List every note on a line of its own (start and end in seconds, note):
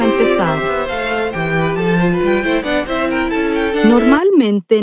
0.00 0.64 C4
0.00 0.19 E4
0.00 0.44 G4
0.00 0.21 C5
0.19 0.41 F4
0.19 0.43 D5
0.44 0.88 G4
0.44 1.54 C5
0.44 0.88 E5
0.67 0.89 B3
0.88 1.33 A3
0.88 1.33 A4
0.88 1.32 F5
1.32 1.75 E3
1.32 1.99 G4
1.32 1.74 G5
1.58 1.77 B4
1.74 2.19 F3
1.74 1.99 A4
1.74 2.18 A5
1.99 2.43 F4
1.99 2.10 C5
2.13 2.44 B4
2.22 2.44 G3
2.22 2.63 G5
2.43 2.62 A3
2.43 2.63 E4
2.43 2.62 C5
2.62 2.84 B3
2.62 2.85 D4
2.62 2.84 D5
2.62 2.85 F#5
2.86 3.30 C4
2.86 3.72 E4
2.86 3.08 C5
2.86 3.10 E5
3.08 3.30 A#4
3.08 3.29 G5
3.29 3.74 C#4
3.29 4.18 A4
3.29 3.51 A5
3.54 3.75 G5
3.72 3.94 D4
3.72 3.96 D4
3.72 3.97 F#5
3.97 4.18 C#4
3.97 4.18 E4
3.97 4.18 E5